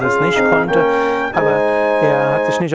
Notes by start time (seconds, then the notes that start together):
0.00 C#4 F4 G#4 F5
0.33 C4 D#4
0.65 A#3 C#4 A#4 G5
1.32 G#3 D#4 C5 G#5